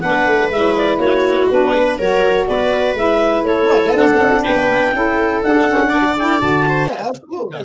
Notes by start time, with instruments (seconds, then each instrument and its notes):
0.00 tuba B3, saxophone D4, viola B4, clarinet F#5
0.26 tuba A3
0.49 tuba G#3, saxophone E4, clarinet E5
0.76 clarinet D5
0.98 tuba A#3, viola F#4, clarinet C#5
1.50 tuba B3, saxophone D4, clarinet B4
1.76 viola B4
1.98 tuba F#3, saxophone F#4, viola A#4, clarinet C#5
2.47 tuba B3, viola B4, clarinet D5
2.93 tuba G#3, saxophone E4, clarinet E5
3.42 tuba A3, viola A4, clarinet C#5
3.93 tuba D4, saxophone D4, clarinet F#5
4.19 tuba C4
4.43 tuba B3, viola B4, clarinet G5
4.93 tuba C#4, saxophone E4, viola A4
5.43 tuba D4, saxophone D4, clarinet F#5
5.68 saxophone C#4
5.89 saxophone D4, viola D5
6.18 saxophone E4, clarinet G5
6.40 tuba D3, saxophone F#4, clarinet A5
6.68 viola C5